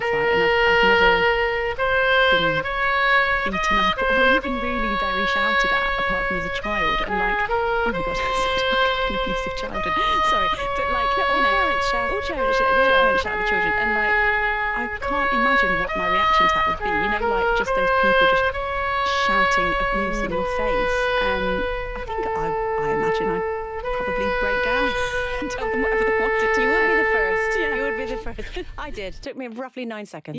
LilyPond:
\new Staff \with { instrumentName = "oboe" } { \time 4/4 \tempo 4 = 68 ais'2 c''4 cis''4 | dis''8 c''8 cis''2~ cis''8 dis''8 | gis'8 ais'8 c''2 dis''4 | cis''2 c''4 gis'4~ |
gis'4 cis''4 dis''4 gis'8 ais'8 | c''4 cis''2 b'4~ | b'4 a'2 b'4~ | b'4 a'2. | }